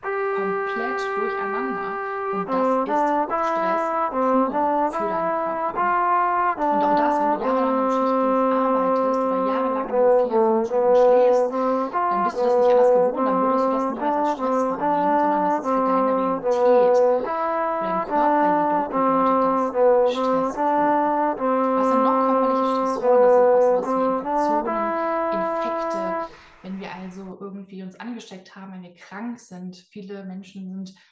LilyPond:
\new Staff \with { instrumentName = "trombone" } { \time 4/4 \tempo 4 = 73 g'2. c'8 d'8 | e'4 c'8 d'8 e'4 f'4 | d'4 c'2. | b8 a8 b4 c'8 f'8 b4 |
c'4 d'8 c'8 d'4 c'4 | b4 e'4 d'4 c'4 | b8 c'8 d'4 c'2 | b4 c'8 d'8 e'2 | }